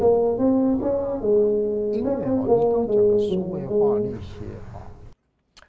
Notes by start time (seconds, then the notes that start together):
0.00 A#3
0.37 C4
0.81 C#4
1.21 G#3
2.04 C#4
2.24 C4
2.47 A#3
2.87 G#3
3.29 F#3
3.68 G#3